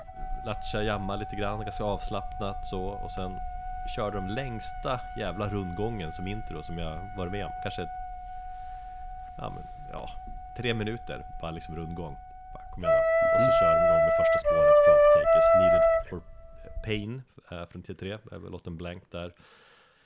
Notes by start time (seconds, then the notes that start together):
0.00 F#5
12.83 E5
14.43 D5
15.23 E5